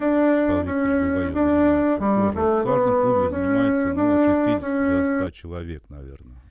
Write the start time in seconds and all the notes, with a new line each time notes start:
0.00 D4
0.65 C#4
1.34 D4
1.99 G3
2.35 A3
2.64 B3
3.30 C#4
3.95 D4
4.60 C#4